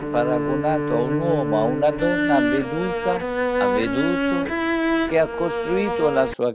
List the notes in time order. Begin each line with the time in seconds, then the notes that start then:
0.00 D3
1.99 D4
2.60 A#3
3.20 B3
3.83 C#4
4.49 E4
5.09 A#3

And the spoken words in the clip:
paragonato a un uomo, a una donna avveduta, avveduto, che ha costruito la sua